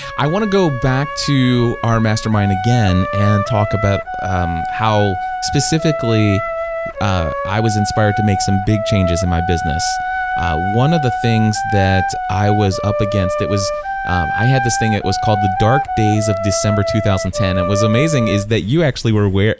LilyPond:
\new Staff \with { instrumentName = "flute" } { \time 4/4 \tempo 4 = 104 cis''1 | fis''4 d''4 e''4 fis''4~ | fis''2 e''2 | cis''4 fis''2 e''4 |
fis''1 | g''4 fis''4 d''2 | g''2 fis''4 g''8 fis''8 | e''2 d''2 | }